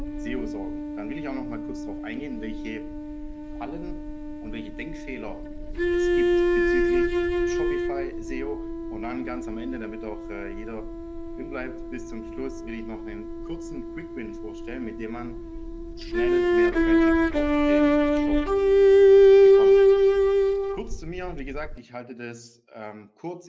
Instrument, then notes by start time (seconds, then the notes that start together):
viola
0.00 D4
5.77 F4
8.08 E4
16.14 F4
16.73 E4
17.33 D4
18.46 G4